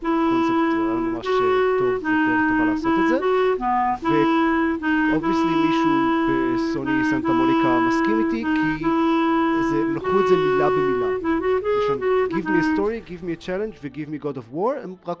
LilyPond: \new Staff \with { instrumentName = "clarinet" } { \time 4/4 \tempo 4 = 150 e'2. fis'4~ | fis'4 dis'2 e'4 | fis'4 b4 e'2 | dis'4 e'2.~ |
e'4 dis'4 e'2~ | e'4 dis'4 e'2~ | e'4 fis'2. | e'8 fis'8 gis'4 fis'8. e'16 dis'4 | }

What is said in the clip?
קונספט, זה רעיון ממש טוב ודרך טובה לעשות את זה. ו obviously מישהו בסוני סנטה מוניקה מסכים איתי כי זה, הם לקחו את זה מילה במילה. יש שם Give me a story, Give me a challenge ו-Give me God of War, הם רק